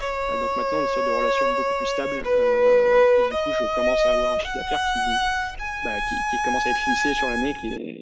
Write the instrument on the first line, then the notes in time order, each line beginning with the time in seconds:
violin
0.00 C#5
2.24 B4
3.31 D#5
4.44 F#5
5.59 G#5